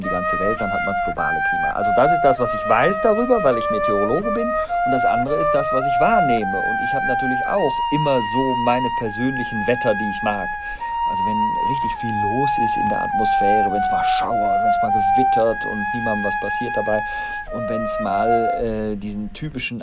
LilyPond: \new Staff \with { instrumentName = "flute" } { \time 4/4 \tempo 4 = 103 dis''4 f''4 g''4 f''4 | dis''2 d''4 dis''16 d''16 dis''8 | f''4 d''8 dis''8 f''4 g''4~ | g''4 ais''2~ ais''8 gis''8~ |
gis''2~ gis''8 ais''4.~ | ais''8 gis''2 g''4 fis''8~ | fis''8 f''4 g''4 gis''4.~ | gis''2 dis''4 f''4 | }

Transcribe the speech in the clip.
die ganze Welt, dann hat man global globale Klima. Also das ist das, was ich weiß darüber, weil ich Meteorologe bin. Und das andere ist das, was ich wahrnehme. Und ich habe natürlich auch immer so meine persönlichen Wetter, die ich mag. Also wenn richtig viel los ist in der Atmosphäre, wenn es mal schauert, wenn es mal gewittert und niemandem was passiert dabei und wenn es mal äh, diesen typischen